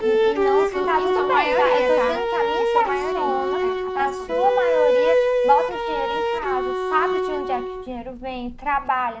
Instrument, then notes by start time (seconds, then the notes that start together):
violin
0.00 A4
0.36 G4
0.72 F#4
1.44 B4
2.13 A#4
2.86 F#4
4.28 B4
5.70 A#4
6.43 F#4